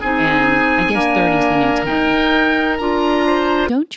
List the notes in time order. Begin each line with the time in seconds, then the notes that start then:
0.00 C4 D#4 G#4 G#5
0.92 A#3 D4 A#4
1.85 D#4 G5
2.77 D4 F4 A#5
3.26 C5